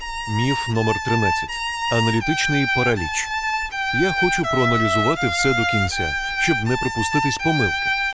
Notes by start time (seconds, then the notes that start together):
0.00 A#5
0.74 A5
1.48 A#5
2.20 G5
2.96 A5
3.71 G5
4.43 E5
5.15 F5
5.90 G5
6.65 A5
7.39 G5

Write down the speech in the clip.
Міф номер 13. аналітичний параліч. Я хочу проаналізувати все до кінця, щоб не припуститись помилки.